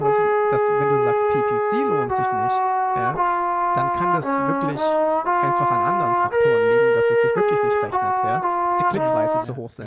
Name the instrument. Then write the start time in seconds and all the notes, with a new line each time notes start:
trombone
0.00 G#4
2.09 F#4
3.16 F4
4.22 C#4
4.75 D#4
5.25 F4
6.31 A#4
7.35 G#4
7.91 F#4
8.42 F4
8.95 D#4